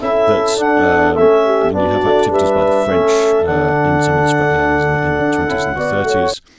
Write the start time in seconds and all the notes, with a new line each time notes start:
0.00 C#4 E4 A4 E5
0.56 D4 F#5
1.14 A3 C#4 E5
1.45 G4
1.72 B3 D4 F#4 D5
2.04 A3
2.30 G3 B4 E5
2.87 A3 C#4 A4
3.45 D3 D4 F#5
5.19 D4
5.47 C#4 E4
5.75 B3 F#4 D5
6.03 A3 C#5